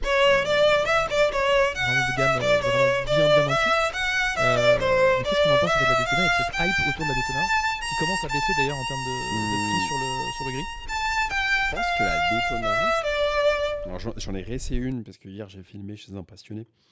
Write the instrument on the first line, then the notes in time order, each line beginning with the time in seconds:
violin
0.03 C#5
0.45 D5
0.85 E5
1.10 D5
1.32 C#5
1.74 F#5
2.17 E5
2.40 D5
2.61 C#5
3.07 D5
3.48 E5
3.93 F#5
4.36 E5
4.56 D5
4.79 C5
5.24 D5
5.66 E5
6.06 F5
6.52 G5
6.99 A5
7.81 A#5
8.29 A5
8.69 A#5
10.88 A5
11.29 G5
11.75 F5
12.61 E5
13.03 D5